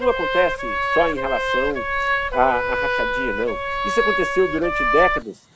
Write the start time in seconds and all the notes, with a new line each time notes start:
0.00 C5
0.57 C#5
1.16 C5
1.74 C#5
2.31 B4
3.46 C#5
4.62 D5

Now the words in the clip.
não acontece só em relação à, à rachadinha, não. Isso aconteceu durante décadas